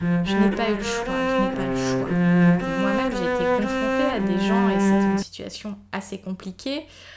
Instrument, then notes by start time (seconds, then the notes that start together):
cello
0.00 F3
0.26 G3
0.54 G#3
0.80 A#3
1.06 C4
1.53 C3
2.09 F3
2.60 C4
3.12 B3
3.62 C4
4.17 G3